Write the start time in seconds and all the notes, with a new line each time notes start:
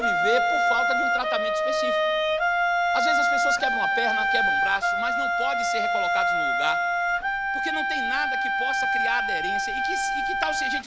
0.00 F5
1.22 D#5
2.39 F5
3.59 G5
4.81 F5
7.21 G5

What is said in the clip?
viver por falta de um tratamento específico. Às vezes as pessoas quebram a perna, quebram um braço, mas não podem ser recolocados no lugar, porque não tem nada que possa criar aderência. E que, e que tal se a gente